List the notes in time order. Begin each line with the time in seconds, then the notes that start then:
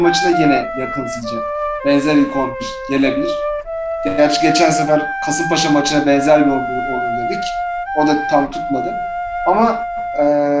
0.03 G5
0.31 F5
0.61 E5
1.22 D5
1.79 C5
3.02 D5
3.64 E5
4.24 F5
4.84 G5
6.05 F5
7.85 G5
8.51 F5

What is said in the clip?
maçına gene yakınsayacak. Benzer ilk 11 gelebilir. Gerçi geçen sefer Kasımpaşa maçına benzer bir 11 olur dedik. O da tam tutmadı. Ama e,